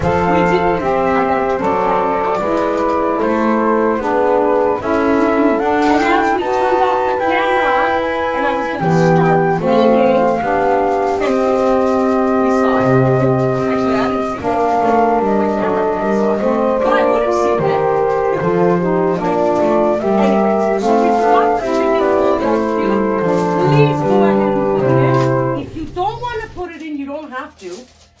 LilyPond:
<<
  \new Staff \with { instrumentName = "flute" } { \time 4/4 \tempo 4 = 75 f''4 e''4 d''2 | c''4 b'4 e''4 fis''8 g''8 | a''4 g''4 gis''4 g''4 | f''2 dis''2~ |
dis''2 f''4 dis''4~ | dis''4 d''4 c''2 | d''4 e''4 f''4 e''8 d''8 | c''2 b'4 c''4 | }
  \new Staff \with { instrumentName = "horn" } { \time 4/4 c''2. b'4 | a'4 gis'4 a'2 | b'2. g'4 | c''4 g'2.~ |
g'2 ais'4. a'8 | ais'8 c''4 ais'4. a'8 g'8 | f'4 ais'4 a'4 g'4 | a'2 g'2 | }
  \new Staff \with { instrumentName = "saxophone" } { \time 4/4 a'4 g'4 a'4 e'4~ | e'4 d'4 e'4 d'8 e'8 | fis'4 e'2 b4 | c'4 d'4 c'2~ |
c'2 d'2~ | d'8 c'8 d'8 f'8 g'4 f'8 dis'8 | d'4 g'4 c'8 d'8 e'4~ | e'4 d'2 e'4 | }
  \new Staff \with { instrumentName = "double bass" } { \time 4/4 f4 c'4 fis4 gis4 | a4 b4 cis'4 d'4 | dis'4 e'2 e4 | a4 b4 c'2 |
c4 c'4 ais8 a8 g8 fis8 | g8 a8 ais4 dis4 f4 | ais8 a8 g4 a8 b8 c'8 b8 | a8 g8 f8 d8 g4 c4 | }
>>